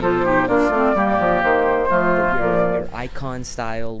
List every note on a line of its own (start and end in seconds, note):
0.00 0.47 F3
0.00 0.24 F4
0.00 0.25 A4
0.00 0.47 C5
0.24 0.47 D#4
0.24 0.48 G4
0.47 0.69 A#3
0.47 0.70 D4
0.47 0.95 F4
0.47 1.42 D5
0.69 0.93 A3
0.69 0.95 C4
0.94 1.18 G3
0.94 1.88 A#3
0.94 1.89 G4
1.19 1.43 F3
1.42 1.90 D#3
1.42 2.37 C5
1.88 2.37 F3
1.88 2.35 A3
1.88 2.83 F4
2.37 2.87 A#2
2.37 2.85 F3
2.37 2.85 D5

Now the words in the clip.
you use, um, uh, the, your your icon style,